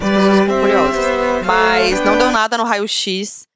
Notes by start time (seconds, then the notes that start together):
0.00 G3 G4 B4 D5
0.48 C4 C5 E5
0.95 B3
1.43 A3 A4 F5
1.89 B3 D4 B4 G5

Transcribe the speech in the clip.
As pessoas ficam curiosas. Mas não deu nada no raio-x.